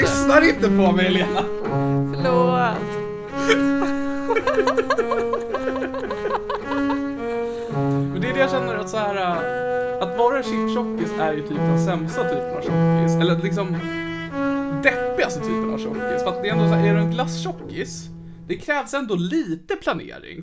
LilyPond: \new Staff \with { instrumentName = "double bass" } { \time 4/4 \tempo 4 = 109 cis'4 g4 gis4 cis4 | f4 gis4 cis'2 | c'4 ais4 c'4 gis4 | cis'4 ais4 cis4 fis4~ |
fis4 b2 a4 | gis4 e4 b4 e4~ | e4 e'4 cis'4 b4 | a4 b4 e2 | }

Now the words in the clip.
lyssnar inte på mig Elena. Förlåt. Men det är det jag känner att så här. äh, Att vara en chipstjockis är ju typ den sämsta typen av tjockis. Eller liksom deppigaste typen av tjockis. För att det är ändå så här, är du en glasstjockis, det krävs ändå lite planering.